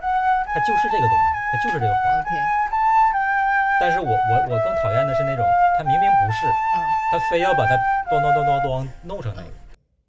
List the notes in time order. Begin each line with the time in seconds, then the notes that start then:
0.00 F#5
0.46 G#5
0.89 A5
1.33 G#5
1.78 F#5
2.24 G#5
2.70 A5
3.12 G5
4.03 F#5
4.48 E5
5.36 F5
5.85 G5
6.28 A5
7.38 G5
8.05 F5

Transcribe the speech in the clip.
它就是这个东西，它就是这个花。OK，但是我我我更讨厌的是那种，它明明不是，啊，他非要把它咚咚咚咚咚弄成那个，嗯